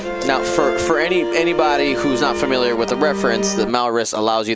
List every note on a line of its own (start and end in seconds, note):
0.00 0.94 A3
0.00 2.77 F4
0.00 0.92 C5
0.00 0.93 F5
0.93 1.86 A#3
0.93 3.70 A#4
0.93 2.77 D5
1.87 2.79 G#3
2.77 3.70 G3
2.77 3.69 G4
2.77 3.70 D#5